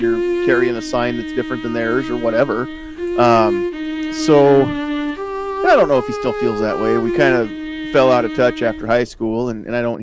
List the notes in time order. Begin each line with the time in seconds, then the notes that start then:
0.00 F4
0.73 D#4
2.98 F4
3.72 D#4
4.43 D4
5.16 G4
5.94 G#4
6.68 G4
7.04 F4
7.42 D#4